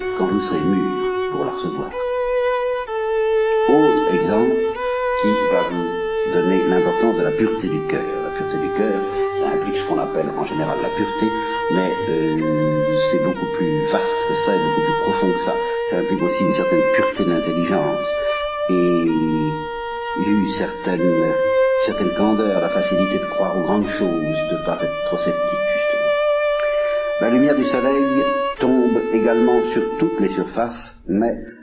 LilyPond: \new Staff \with { instrumentName = "violin" } { \time 4/4 \tempo 4 = 63 fis'2 b'4 a'4~ | a'4 b'4 a'2 | g'2. ais'4~ | ais'4 c''4 ais'2~ |
ais'4 c''4 d''2 | ais'2 c''4 d''4~ | d''4 dis''4 d''2~ | d''4 cis''4 a'2 | }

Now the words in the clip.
quand vous serez mûr pour la recevoir. Autre exemple qui va vous donner l'importance de la pureté du cœur. La pureté du cœur, ça implique ce qu'on appelle en général la pureté, mais euh, c'est beaucoup plus vaste que ça et beaucoup plus profond que ça. Ça implique aussi une certaine pureté d'intelligence et une certaine, certaine candeur, la facilité de croire aux grandes choses, de ne pas être trop sceptique justement. La lumière du soleil tombe également sur toutes les surfaces, mais